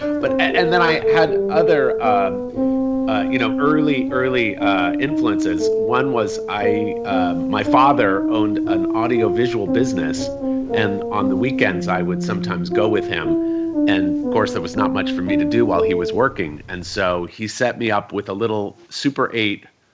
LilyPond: \new Staff \with { instrumentName = "tuba" } { \time 4/4 \tempo 4 = 118 d'8 c'8 ais4 a8 g8 a4 | b4 c'2. | cis'4 d'4 dis'4 a4~ | a4 ais4 c'4 d'4 |
dis'4 e'4 f'4 c'4 | cis'8 c'8 ais4 c'4 f4~ | f4 f'4 e'4 d'4 | b4 c'4 d'4 a4 | }